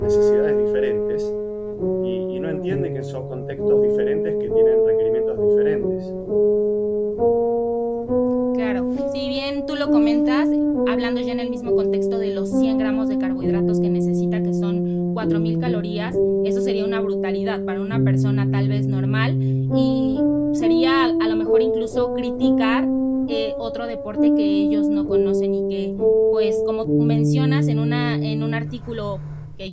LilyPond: \new Staff \with { instrumentName = "tuba" } { \time 4/4 \tempo 4 = 67 gis2 fis4 cis4 | gis4 a4 gis8 fis8 gis4 | ais4 b4 cis'4 d'4 | b4 g4 c'4 f4~ |
f4 e8 f8 g2 | c2 c'8 d'8 e'4 | a8 b8 c'4 cis'4 d'4 | g4 a4 d2 | }